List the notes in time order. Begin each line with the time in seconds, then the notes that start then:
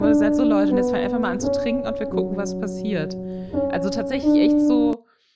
0.00 D4
0.70 B3
1.42 C#4
2.11 F#3
3.53 C#4
4.22 D4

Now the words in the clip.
wurde gesagt, so Leute, und jetzt fangen einfach mal an zu trinken und wir gucken, was passiert. Also tatsächlich echt so